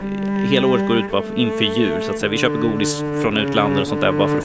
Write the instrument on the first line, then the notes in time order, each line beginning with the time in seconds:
cello
0.00 G3
1.09 A3
2.20 D3
3.31 C#3
3.87 D3